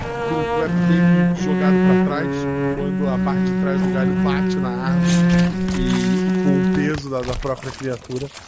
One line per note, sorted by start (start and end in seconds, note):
0.00 0.66 A#3
0.66 1.35 F3
1.39 2.08 F#3
2.08 2.77 C#3
2.77 4.81 F#3
4.81 5.50 F3
5.52 6.90 F#3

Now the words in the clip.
tu, tu é meio que jogado pra trás, quando a parte de trás do galho bate na árvore e, e com o peso da, da própria criatura,